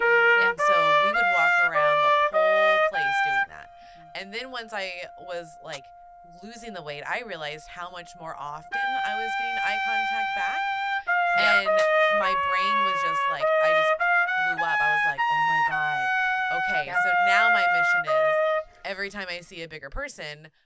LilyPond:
\new Staff \with { instrumentName = "trumpet" } { \time 4/4 \tempo 4 = 103 ais'4 d''4 f''4 d''4 | dis''4 g''4 f''2~ | f''1~ | f''2. g''4~ |
g''2. f''4 | dis''4 cis''2 dis''4 | f''8 fis''8 gis''4 ais''4 fis''4~ | fis''4 f''2 dis''4 | }